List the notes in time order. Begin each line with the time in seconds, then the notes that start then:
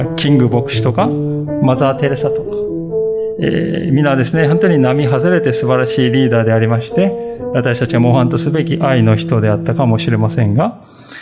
0.00 E3
0.24 D3
0.49 C#3
0.72 A2
0.98 D3
1.47 D4
1.74 C4
1.95 B3
2.17 A3
2.44 G#3
2.67 E3
2.89 A3
3.37 E3
4.35 A3
6.90 A#3
7.39 B3
7.86 E3